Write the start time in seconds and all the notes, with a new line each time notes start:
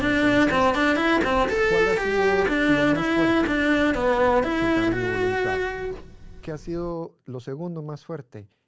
0.00 D4
0.50 C4
0.74 D4
0.96 E4
1.24 C4
1.50 A4
1.97 G4
2.48 D4
2.95 E4
3.46 D4
3.94 B3
4.43 E4
4.92 F#4